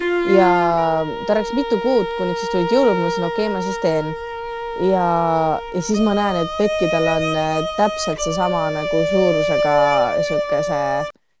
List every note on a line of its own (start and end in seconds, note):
0.00 0.72 F4
0.76 5.93 A#4
5.93 8.15 D#5
8.17 11.10 D5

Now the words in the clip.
Ja ta rääkis mitu kuud, kuniks siis tulid jõulud, ma mõtlesin, okei okay,, ma siis teen. Ja, ja siis ma näen, et Pekki tal on eh, täpselt seesama nagu suurusega siukese